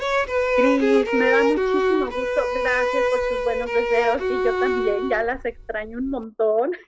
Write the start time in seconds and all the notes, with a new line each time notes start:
0.00 C#5
0.27 B4
0.80 G#4
1.05 A#4
1.56 F#4
2.10 B4
3.65 A#4
4.19 F#4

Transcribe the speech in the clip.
Cris, me da muchísimo gusto. Gracias por sus buenos deseos y yo también ya las extraño un montón,